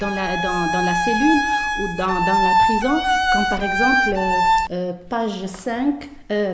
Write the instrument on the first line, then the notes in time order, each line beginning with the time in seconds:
violin
0.00 G#5
2.07 A5
2.81 F#5
3.60 G5
4.15 A5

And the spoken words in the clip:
cellule, ou dans, dans la prison, comme par exemple page 5,